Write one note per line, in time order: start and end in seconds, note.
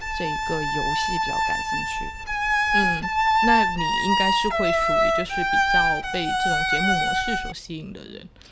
0.00 2.25 A5
2.26 3.01 G#5
3.02 3.77 A5
3.77 4.50 A#5
4.50 5.25 E5
5.29 6.02 G5
6.02 7.52 F#5